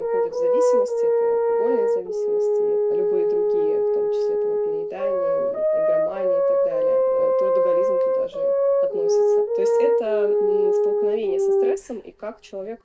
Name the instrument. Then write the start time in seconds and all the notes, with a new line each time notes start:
horn
0.00 A#4
0.31 B4
0.87 A#4
2.05 G#4
4.96 C#5
5.54 D#5
6.13 C#5
6.70 C5
8.32 C#5
8.90 G#4
9.47 A#4
10.04 G#4
11.22 G4